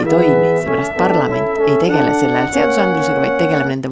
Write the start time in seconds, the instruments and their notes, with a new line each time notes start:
0.00 tuba E3, trombone B3, horn G#4, trumpet E5
0.64 tuba A3, trombone C#4, horn A4
0.96 tuba B3, trombone D4
1.26 tuba C#4, trombone E4
1.56 tuba A3, trombone C#4
1.86 tuba D4, trombone D4, trumpet F#5
2.49 tuba A#3, trombone C#4, horn C#5